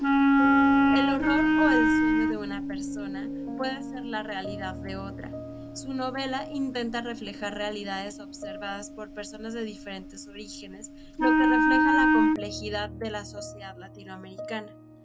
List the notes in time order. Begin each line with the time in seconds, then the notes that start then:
0.00 C#4
1.19 D#4
2.33 C#4
11.18 D#4